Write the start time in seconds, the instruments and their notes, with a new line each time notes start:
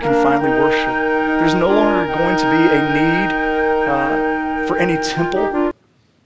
0.00 bassoon A#3, clarinet D4, oboe A#4, flute F5
0.39 bassoon D#3, clarinet D#4, flute G5
1.26 bassoon D#4
1.65 bassoon D4, clarinet F4, flute G#5
2.06 clarinet D#4, bassoon D#4, flute G5
2.88 bassoon D#3
5.14 clarinet F4
5.32 bassoon D#4, clarinet G4
5.51 bassoon D4, clarinet F4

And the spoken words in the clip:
can finally worship. There's no longer going to be a need uh, for any temple.